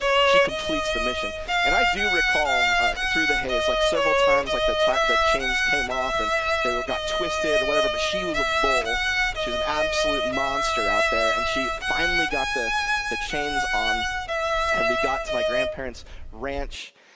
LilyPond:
\new Staff \with { instrumentName = "violin" } { \time 4/4 \tempo 4 = 122 cis''4 dis''2 f''4 | fis''4 f''4 fis''4 dis''4 | cis''4 dis''4 e''4 fis''4 | e''2 dis''2~ |
dis''4 e''4 fis''4 dis''4~ | dis''4 e''2. | fis''4 gis''2 fis''4~ | fis''4 e''2 dis''4 | }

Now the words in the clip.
She completes the mission, and I do recall uh, through the haze like several times like the t- the chains came off and they were, got twisted or whatever. But she was a bull. She was an absolute monster out there, and she finally got the the chains on and we got to my grandparents' ranch,